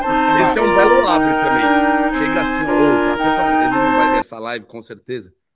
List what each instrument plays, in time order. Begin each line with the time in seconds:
0.00 bassoon C4, clarinet D#4, oboe C5, flute A5
0.55 bassoon A#3, clarinet F4, oboe D5, flute A#5
1.06 bassoon D#4, clarinet D#4, oboe A#4, flute G5
1.60 bassoon D4
2.11 bassoon C4, oboe C5, flute G#5
2.65 bassoon D4, clarinet F4, oboe A#4
3.17 bassoon D#4, clarinet D#4, flute G5
3.69 bassoon C4, oboe C5, flute A5